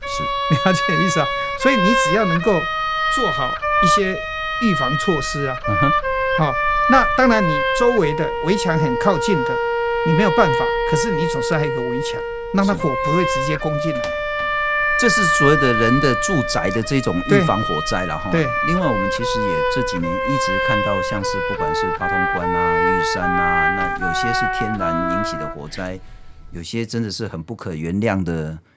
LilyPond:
\new Staff \with { instrumentName = "oboe" } { \time 4/4 \tempo 4 = 75 cis''2 c''8. cis''16 dis''4~ | dis''8 d''8 dis''2 d''8 c''8 | d''4 c''4 ais'2~ | ais'1 |
c''4 d''2.~ | d''4 dis''2 d''8 c''8 | b'4 c''4. b'8 a'8 g'8 | a'4 g'4 fis'4 e'4 | }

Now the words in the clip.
是，你 了解意思啊？所以你只要能够做好一些预防措施啊，嗯哼，哦，那当然你周围的围墙很靠近的，你没有办法。可是你总是还有一个围墙，让它火不会直接攻进来。这是所谓的人的住宅的这种预防火灾了哈。对。另外，我们其实也这几年一直看到，像是不管是八通关啊、玉山啊，那有些是天然引起的火灾，有些真的是很不可原谅的，